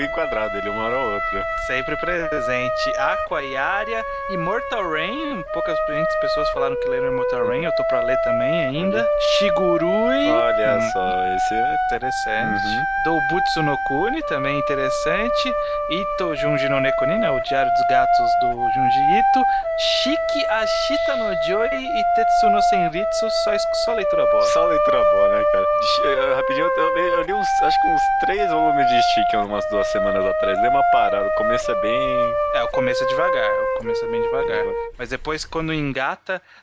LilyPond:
\new Staff \with { instrumentName = "flute" } { \time 4/4 \tempo 4 = 55 e''2 dis''4 cis''4~ | cis''4 dis''4 b'4 e''4 | d''4 e''4 fis''4 g''4~ | g''4 d''2 e''4 |
f''4 g''4 e''2 | f''4 e''4 d''2 | c''4 g''4 f''4 dis''4 | f''8 dis''8 d''4 c''4 ais'4 | }